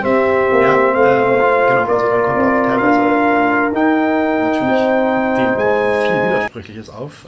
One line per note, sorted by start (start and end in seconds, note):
0.00 1.38 C4
0.00 0.50 C4
0.00 0.94 G4
0.00 0.94 E5
0.51 0.95 A#3
0.94 1.87 A3
0.94 1.85 C5
0.94 1.86 F5
1.40 3.71 F4
1.85 2.34 A#3
1.85 4.62 A#4
1.85 2.77 D5
2.35 2.80 C4
2.77 3.72 D4
2.77 3.70 F5
3.72 4.61 D#4
3.72 6.48 D#4
3.72 5.57 G5
4.61 5.53 C4
4.67 6.48 C5
5.55 6.48 G#3
5.55 6.48 G#5